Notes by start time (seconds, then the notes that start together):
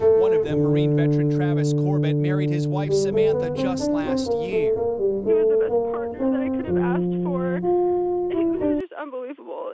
0.00 A3
0.49 D3
2.87 G3
3.12 A3
3.32 B3
3.56 C4
3.79 D4
4.05 C4
4.26 A#3
4.51 A3
4.76 A#3
4.98 G3
5.24 A3
5.68 A#3
6.19 C4
6.67 F3
7.62 F4
8.33 E4
8.60 D4